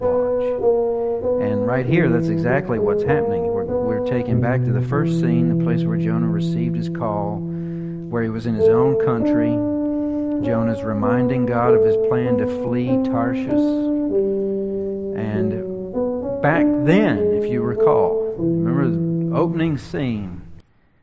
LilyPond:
\new Staff \with { instrumentName = "tuba" } { \time 4/4 \tempo 4 = 98 b4 ais4 b4 e4 | fis8 gis8 ais4 b4 b,4 | e1~ | e2 a4 d'4~ |
d'4 cis'4 b4 a4 | b4 c'4 d'4 g4~ | g4 fis4 b8 cis'8 d'4 | gis4 a4 e2 | }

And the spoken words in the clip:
watch. And right here, that's exactly what's happening. We're, we're taken back to the first scene, the place where Jonah received his call, where he was in his own country. Jonah's reminding God of his plan to flee Tarshish. And back then, if you recall, remember the opening scene,